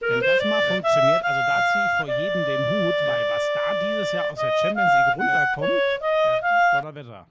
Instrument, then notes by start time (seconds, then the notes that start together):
clarinet
0.01 A#4
0.21 C5
0.39 D5
0.83 E5
1.22 F5
2.07 D5
4.36 D#5
4.74 F5
5.17 F#5
5.59 C#5
6.00 D#5
6.41 F5